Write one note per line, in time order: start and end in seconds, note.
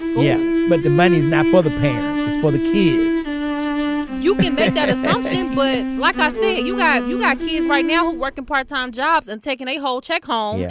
0.00 0.82 E4
0.82 1.20 F4
1.20 1.61 E4
1.64 2.46 D4
2.47 3.24 E4
3.24 4.06 D4
4.06 6.12 C4
6.14 6.34 B3
6.35 6.55 A3
6.55 7.37 B3
7.39 8.22 E4